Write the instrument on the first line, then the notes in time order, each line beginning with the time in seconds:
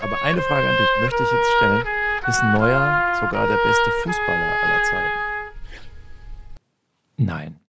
oboe
0.00 C#5
0.37 C5
1.10 A#4
1.84 G#4
2.22 F#4
2.59 F4
3.33 A#4
4.06 G#4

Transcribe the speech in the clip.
Aber eine Frage an dich möchte ich jetzt stellen. Ist Neuer sogar der beste Fußballer aller Zeiten? Nein.